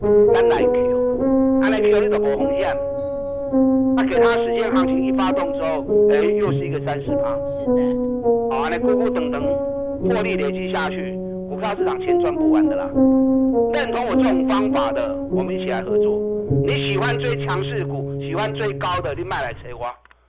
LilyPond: \new Staff \with { instrumentName = "tuba" } { \time 4/4 \tempo 4 = 102 gis8 ais8 b4 c'4 gis4 | cis'2 c'4 ais4 | c'4 cis'4 gis4 cis4 | cis'4 b4 ais4 b4 |
cis'4 fis2. | fis'8 f'8 dis'8 cis'8 c'4 ais4 | c'4 cis'4 fis4 gis4 | cis1 | }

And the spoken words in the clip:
咱来 Q，安来 Q 你都无风险。嗯，那给他时间，行情一发动之后，哎、欸，又是一个三十趴。是的。啊，那咕咕等等，获利累积下去，股票市场钱赚不完的啦。认同我这种方法的，我们一起来合作。你喜欢追强势股，喜欢追高的，你卖来催我。